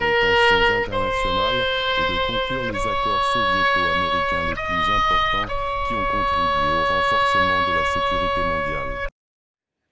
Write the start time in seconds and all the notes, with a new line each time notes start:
0.00 A#4
0.91 C5
2.73 C#5
4.55 D#5
5.48 C#5